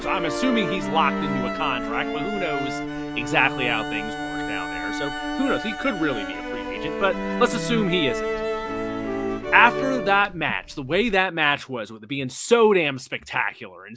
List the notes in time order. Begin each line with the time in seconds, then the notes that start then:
0.00 A#3 D4 F4 D5
0.39 A3
0.77 G3 A#4 E5
1.53 A3 C#4 A4
1.92 F5
2.31 D3 D4
2.87 F#5
4.81 D4
5.96 C#4
6.32 B3 B4
6.74 A3
7.12 G3 E5
7.52 E3
7.88 A3 A4
8.66 A2 C#4
9.04 G4
9.42 D3 A3 F#4 D5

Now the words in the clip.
So I'm assuming he's locked into a contract, but who knows exactly how things work down there. So who knows? He could really be a free agent, but let's assume he isn't. After that match, the way that match was, with it being so damn spectacular and